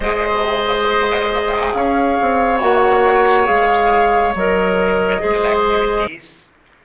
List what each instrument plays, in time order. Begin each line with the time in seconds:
0.00 bassoon G#3, clarinet G#4, oboe C5, flute D#5
1.73 bassoon C#4, oboe C#5, flute F5
2.21 bassoon C4
2.60 bassoon A#3, clarinet F#4, flute F#5
3.45 bassoon G#3, clarinet G#4, flute F5
4.34 bassoon F#3, clarinet A#4, flute D#5
5.19 bassoon G#3, clarinet G#4, oboe C5